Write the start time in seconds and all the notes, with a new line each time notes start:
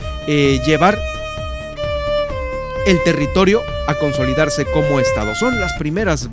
0.01 D#5
1.76 D5
2.30 C5
3.52 D5
4.65 C5
5.20 F5